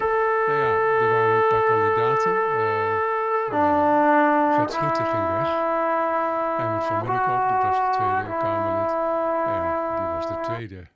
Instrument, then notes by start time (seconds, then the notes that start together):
trombone
0.00 A4
3.51 D4
4.70 E4
7.06 F#4
8.25 E4